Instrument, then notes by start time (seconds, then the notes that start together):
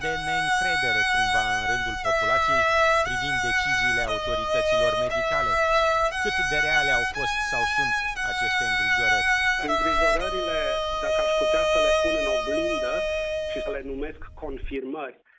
violin
0.00 F#5
2.04 E5
3.05 F#5
4.07 D#5
5.10 E5
6.11 F#5
7.14 G#5
8.15 F#5
9.68 E5
10.20 D#5